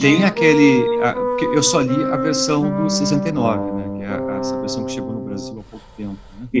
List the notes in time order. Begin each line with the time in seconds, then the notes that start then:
0.00 G#3
0.34 A#3
1.12 B3
1.85 C4
2.60 G3
3.33 G2
4.07 C3